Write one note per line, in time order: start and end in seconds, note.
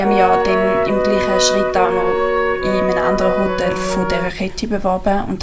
0.00 0.88 A#3
0.00 4.32 F#4
0.00 0.86 C#5
0.00 0.43 F#5
0.46 0.87 E5
0.86 1.73 B3
0.86 1.72 B4
0.86 1.73 D#5
1.73 2.58 A#3
1.73 3.02 C#5
1.73 2.61 C#5
2.58 3.44 B3
2.58 3.47 D#5
3.02 3.87 B4
3.45 4.31 F#3
3.45 4.32 C#5
3.87 4.30 A#4